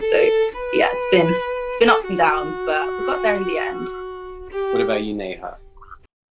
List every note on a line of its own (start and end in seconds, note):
0.00 0.52 A4
0.53 1.80 B4
1.80 2.03 A4
2.03 4.49 F#4
4.52 5.03 G4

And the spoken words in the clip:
So yeah, it's been it's been ups and downs, but we got there in the end. What about you, Neha?